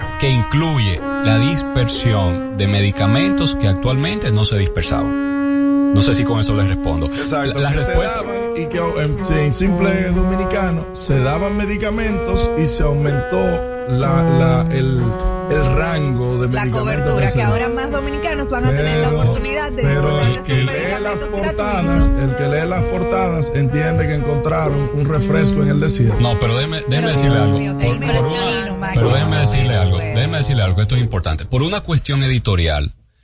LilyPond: \new Staff \with { instrumentName = "double bass" } { \time 4/4 \tempo 4 = 62 dis'4 cis'4 c'4 cis'4 | gis4 cis'2. | b8 ais8 gis8 fis8 f8 fis4 gis8~ | gis8 ais4 b4 e4 fis8~ |
fis4. b8 ais8 gis4 ais8 | gis8 fis4 gis4 cis'8 b8 ais8~ | ais8 b8 ais8 gis8 g4 gis4 | cis4 dis4 gis,2 | }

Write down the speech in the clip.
que incluye la dispersión de medicamentos que actualmente no se dispersaban. No sé si con eso les respondo. Exacto. La, la respuesta... se daban y que en, en, simple dominicano se daban medicamentos y se aumentó la, la, el, el rango de La medicamentos cobertura, se que ahora más dominicanos van a tener la oportunidad de pero disfrutar el de esos que lee medicamentos las gratuitos. portadas, el que lee las portadas entiende que encontraron un refresco en el desierto. No, pero déjeme, déjeme decirle algo. Por- por una- pero déjeme decirle algo, déjeme decirle algo, esto es importante. Por una cuestión editorial,